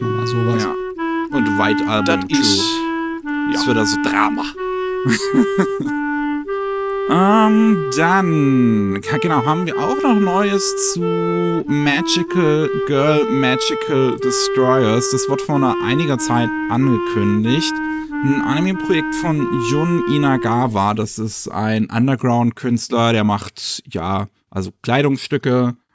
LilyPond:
\new Staff \with { instrumentName = "clarinet" } { \time 4/4 \tempo 4 = 93 fis'4. e'8 d'4 cis'8 d'8 | e'4 d'2 fis'4 | g'4 d'4 g'2~ | g'2 a'4 g'4~ |
g'4 a'4 d'8 e'8 f'8 g'8 | a'2 g'2 | f'4 dis'4 f'4 dis'4 | d'4 dis'4 f'2 | }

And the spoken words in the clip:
man mal sowas. Ja. Und White Album das Ist, ja. Das wird also Drama. ähm, dann, genau, haben wir auch noch Neues zu Magical Girl Magical Destroyers. Das wird vor einiger Zeit angekündigt ein Anime-Projekt von Jun Inagawa. Das ist ein Underground-Künstler, der macht, ja, also Kleidungsstücke,